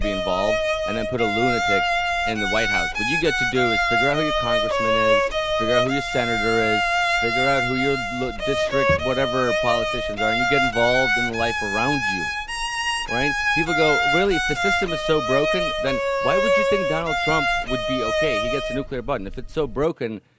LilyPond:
\new Staff \with { instrumentName = "violin" } { \time 4/4 \tempo 4 = 102 dis''2 f''2 | fis''4 gis''8 fis''8 f''4 dis''4 | cis''4 dis''4 f''2~ | f''2~ f''16 dis''8 cis''8 dis''8.~ |
dis''4~ dis''16 f''4 fis''4 gis''8.~ | gis''4~ gis''16 ais''4 gis''4 f''8.~ | f''16 fis''8 f''8 dis''4.~ dis''16 cis''4~ | cis''4 f''4 dis''2 | }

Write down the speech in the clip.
be involved, and then put a lunatic in the White House. What you get to do is figure out who your congressman is, figure out who your senator is, figure out who your district whatever politicians are, and you get involved in the life around you right? People go, really, if the system is so broken, then why would you think Donald Trump would be okay? He gets a nuclear button. If it's so broken,